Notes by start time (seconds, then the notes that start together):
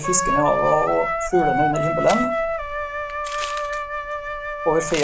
0.02 C#5
0.43 D5
0.86 E5
1.30 F#5
1.73 E5
2.57 D5